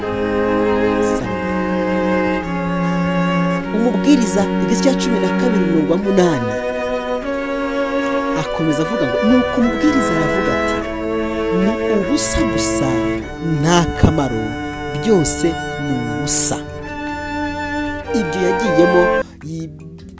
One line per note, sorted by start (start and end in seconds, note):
0.00 1.20 G#2
0.00 1.22 C4
0.00 1.21 D#4
0.00 1.20 G#4
1.20 2.40 F#3
1.20 2.42 D#4
1.20 3.62 G#4
1.20 2.42 C5
2.42 3.62 F3
2.42 6.03 C#4
2.42 3.62 C#5
3.62 6.02 F#3
3.62 9.62 F#4
3.62 6.03 A#4
6.02 7.22 B3
6.02 7.25 D#5
7.22 8.42 A#3
7.22 8.41 C#4
7.22 8.45 C#5
8.41 10.81 B3
8.41 9.62 B3
8.41 9.62 D5
9.62 10.84 G#3
9.62 12.04 E4
9.62 10.81 E5
10.81 12.02 A3
10.81 12.01 A3
10.81 13.21 C#5
12.01 13.21 A2
12.01 13.22 E4
12.01 18.04 A4
13.21 16.86 D3
13.21 19.22 D4
13.21 16.81 F#5
16.82 18.04 D4
16.82 18.02 A5
18.04 18.61 A#3
18.04 18.65 A#4
18.04 19.22 G5
18.61 19.21 A3
18.61 19.22 C5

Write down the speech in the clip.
Salomo. Umubwiriza igice cya cumi na kabiri umurongo wa munani. Akomeza avuga ngo nuko umubwiriza aravuga ati ni ubusa gusa nta kamaro byose ni ubusa ibyo yagiyemo